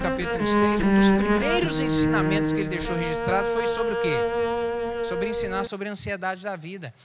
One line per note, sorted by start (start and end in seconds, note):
0.00 0.20 C4
0.21 0.39 A#3
0.39 0.79 G#3
0.82 1.21 G3
1.21 1.40 G#3
1.40 1.61 A#3
1.62 2.84 D#3
2.84 5.67 A#3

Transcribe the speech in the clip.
capítulo 6, um dos primeiros ensinamentos que ele deixou registrado foi sobre o quê? Sobre ensinar sobre a ansiedade da vida.